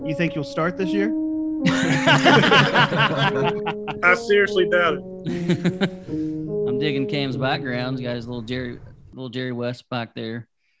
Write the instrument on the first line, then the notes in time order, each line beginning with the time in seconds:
tuba
0.00 C#4
0.79 D#4
1.59 C4
2.43 C#4
3.24 G#3
4.05 A#3
4.45 G#3
4.87 F#3
5.27 F3
5.66 F#3
6.08 D#3
6.46 G#3
7.32 C#3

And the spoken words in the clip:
You think you'll start this year? I seriously doubt it. I'm digging Cam's background. He's got his little Jerry, little Jerry West back there.